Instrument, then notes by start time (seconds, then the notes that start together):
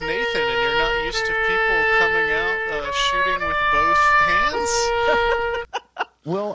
oboe
0.00 A#4
1.12 A4
2.83 C#5
3.39 D5
4.52 A#4